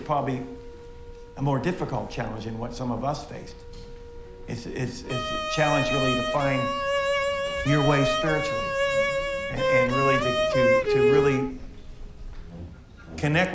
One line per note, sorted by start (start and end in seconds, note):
0.00 5.09 A#4
5.09 6.37 D#5
6.39 7.66 C#5
7.66 8.27 D#5
8.27 9.55 C#5
9.57 9.88 C5
9.89 10.21 C#5
10.21 10.52 D#5
10.52 10.84 C5
10.85 11.48 G#4